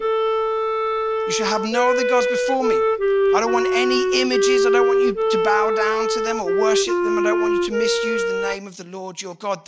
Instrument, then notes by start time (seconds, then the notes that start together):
clarinet
0.00 A4
1.71 B4
2.59 A4
2.98 G4
3.43 F#4
4.29 G4
5.14 A4
6.43 G4
6.85 F4
7.69 A#4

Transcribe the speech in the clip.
You shall have no other gods before me. I don't want any images. I don't want you to bow down to them or worship them. I don't want you to misuse the name of the Lord your God.